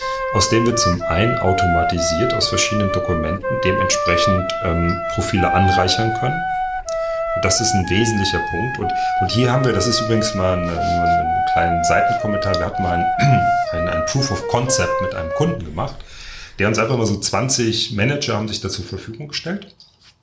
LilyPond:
\new Staff \with { instrumentName = "flute" } { \time 4/4 \tempo 4 = 123 c''4. d''8 e''4 f''4 | e''4 d''2 c''4 | d''4 e''2 g''4 | fis''2 e''4. fis''8 |
gis''2 fis''4 dis''4~ | dis''2 f''4 fis''4 | f''4 dis''4 fis''4 f''4 | dis''4 cis''8 ais'8 c''4 cis''4 | }